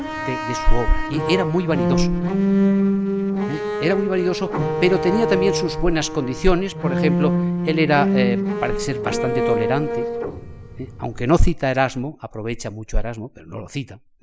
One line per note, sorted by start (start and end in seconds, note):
0.00 1.13 D#4
1.15 1.71 D#3
1.71 2.27 F3
2.27 3.40 G3
3.40 4.53 G#3
4.56 6.82 D#3
6.82 7.94 F3
7.94 8.49 G3
8.49 9.06 G#3
9.09 10.22 A#3